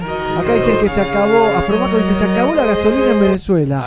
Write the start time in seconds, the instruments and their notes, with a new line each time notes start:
0.00 cello D#3, violin A#4
0.06 viola F#4, violin D#5
0.44 violin C5
0.85 cello C#3, viola G#4, violin C#5 F5
1.69 cello F#3, viola A#4, violin D#5
2.50 cello G#3, viola G#4, violin C5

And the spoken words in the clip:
Sí, Acá dicen que se acabó, Afromaco dice, se acabó la gasolina en Venezuela.